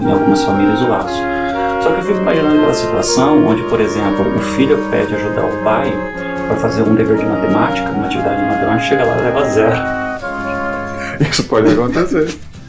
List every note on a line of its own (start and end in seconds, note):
0.00 0.51 A#3
0.00 0.51 C#4
0.00 1.05 A#4
0.00 1.02 G5
0.51 1.02 C4
0.51 1.02 D#4
1.02 2.03 C#4
1.02 1.52 F4
1.02 1.53 G#4
1.02 2.03 F5
1.52 2.54 F#4
1.52 2.03 A#4
2.03 2.54 F#3
2.03 3.05 C5
2.03 3.05 D#5
2.54 3.05 A3
2.54 4.06 F4
3.05 3.57 A#3
3.05 5.09 A#4
3.05 5.09 C#5
3.60 4.07 G#3
4.07 5.09 G3
4.07 6.12 D#4
5.09 5.59 G#3
5.09 7.12 G#4
5.09 6.11 C5
5.59 6.10 F#3
6.12 7.13 F3
6.12 9.17 C#4
6.12 7.15 C#5
7.12 8.12 F#3
7.12 8.13 A#4
7.12 7.65 D#5
7.65 7.91 F5
7.91 8.15 F#5
8.12 9.14 G#3
8.12 9.68 G#4
8.12 9.17 F5
9.14 10.16 G#2
9.14 10.19 C4
9.14 10.19 D#5
9.68 10.19 F#4
10.19 11.22 C#3
10.19 11.22 G#3
10.19 11.22 F4
10.19 11.21 C#5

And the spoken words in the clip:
em algumas famílias o laço. Só que eu fico imaginando aquela situação onde, por exemplo, o filho pede ajudar o pai para fazer um dever de matemática, uma atividade de matemática, chega lá e leva zero. Isso pode acontecer.